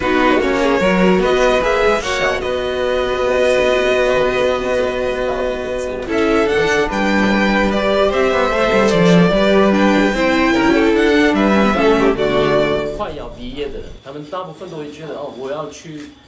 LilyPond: <<
  \new Staff \with { instrumentName = "violin" } { \time 4/4 \tempo 4 = 148 b'4 cis''2 dis''4 | e''4 fis''4 dis''2~ | dis''1~ | dis''2. e''4 |
fis''4 g''2 d''4 | e''2 d''2 | g''2. fis''4 | e''2 d''2 | }
  \new Staff \with { instrumentName = "violin" } { \time 4/4 fis'4. gis'8 ais'4 b'4~ | b'4 cis''4 b'2~ | b'1~ | b'2. a'4~ |
a'4 b'2. | c''2. b'4~ | b'4 c''4 ais'8 a'4. | b'4 a'8 g'8 fis'2 | }
  \new Staff \with { instrumentName = "viola" } { \time 4/4 dis'4 cis'4 fis'2 | gis'4 fis'2.~ | fis'1~ | fis'2. e'4 |
d'2. g'4~ | g'4 a'2 g'4 | d'4 e'2~ e'8 d'8~ | d'8 cis'16 b16 cis'4 a2 | }
  \new Staff \with { instrumentName = "cello" } { \time 4/4 b4 ais4 fis4 b4 | ais8 gis8 ais4 b2~ | b1~ | b2. cis'4 |
d'4 g2. | c'8 b8 a8 g8 f4 g4~ | g4 c'4 cis'4 d'4 | g4 a4 d2 | }
>>